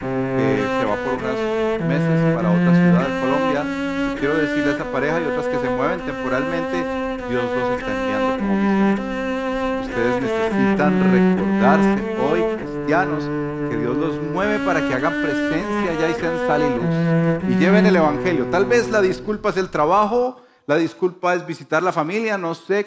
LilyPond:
\new Staff \with { instrumentName = "cello" } { \time 4/4 \tempo 4 = 100 c4 c'8 b8 a4 e4 | f4 c'4 cis'4 d'4 | b2 c'2 | b4 c'4 g4 c'4~ |
c'8 b8 a8 g8 fis4 g4 | a4 d2. | cis'4 d'4 gis8 ais8 b4 | e4 fis4 b,2 | }